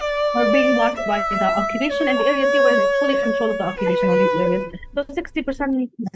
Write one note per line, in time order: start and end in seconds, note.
0.00 0.94 D5
0.96 1.89 E5
1.89 3.76 C#5
3.76 4.70 B4